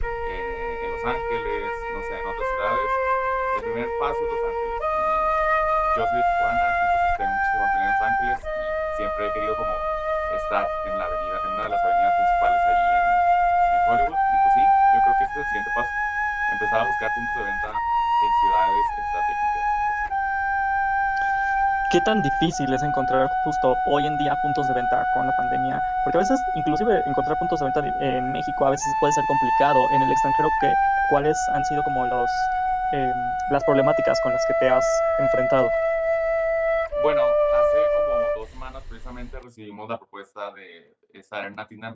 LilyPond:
\new Staff \with { instrumentName = "flute" } { \time 4/4 \tempo 4 = 50 ais'2 c''4 ais'4 | dis''4 f''4 g''4 dis''4~ | dis''4.~ dis''16 f''2 g''16~ | g''8. gis''2 ais''4 gis''16~ |
gis''8. g''2 fis''4~ fis''16~ | fis''1 | a''4. g''8 fis''2 | e''2~ e''8. d''4~ d''16 | }